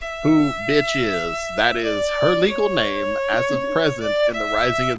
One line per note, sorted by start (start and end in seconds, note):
0.01 1.84 E5
1.84 2.45 D5
2.48 4.00 C#5
4.00 4.32 D5
4.33 4.95 E5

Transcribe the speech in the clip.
who bitch is, that is her legal name as of present in the Rising of